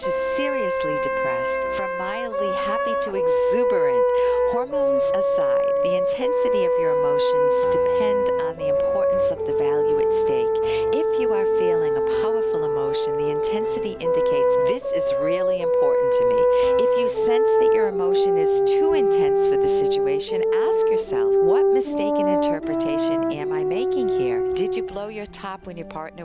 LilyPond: \new Staff \with { instrumentName = "horn" } { \time 4/4 \tempo 4 = 77 c''2. cis''4 | b'2 cis''2 | b'2. cis''4 | a'1~ |
a'2 b'4 cis''4 | b'2 a'4 g'4~ | g'2 a'4 g'4 | d'4 e'4 fis'2 | }